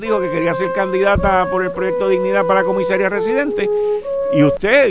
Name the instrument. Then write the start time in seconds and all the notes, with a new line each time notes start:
horn
0.04 C5
1.16 C#5
1.74 B4
3.13 A4
3.44 G#4
4.02 C#5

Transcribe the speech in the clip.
dijo que quería ser candidata por el proyecto Dignidad para comisaria residente. Y usted,